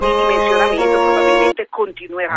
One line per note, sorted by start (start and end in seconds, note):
0.00 0.76 G#3
0.00 0.78 G#4
0.00 0.74 C5
0.00 0.78 D#5
0.76 1.52 A#3
0.76 1.52 F4
0.76 1.52 A#4
0.76 1.52 C#5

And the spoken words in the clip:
ridimensionamento funzionamento probabilmente continuerà.